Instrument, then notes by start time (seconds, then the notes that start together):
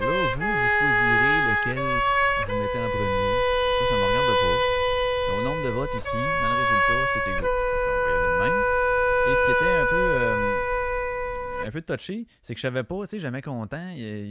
oboe
0.00 C5
0.39 G#4
1.75 C#5
2.47 B4
6.04 C#5
7.42 B4